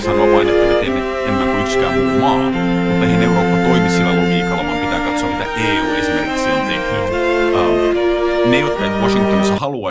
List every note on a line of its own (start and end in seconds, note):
0.00 0.42 G#3
0.00 0.83 F4
0.00 0.85 G#4
0.00 0.43 C5
0.43 0.84 A#3
0.43 0.85 D5
0.83 4.58 C4
0.83 1.70 C4
0.83 2.52 G4
0.83 2.51 E5
1.72 2.53 C3
2.51 4.59 F3
2.51 4.60 A4
2.51 5.43 F5
4.59 5.42 A#3
4.59 5.42 D4
4.59 6.27 A#4
5.43 5.84 D#4
5.43 7.10 D#4
5.43 7.10 G5
5.85 6.25 D4
6.25 6.67 C4
6.25 7.94 C5
6.69 7.08 A#3
7.08 7.91 A3
7.08 8.73 F4
7.08 7.52 F5
7.52 7.93 D#5
7.92 8.76 A#3
7.92 9.58 A#4
7.92 8.77 D5
8.73 9.58 G3
8.73 9.57 G4
8.73 9.58 D#5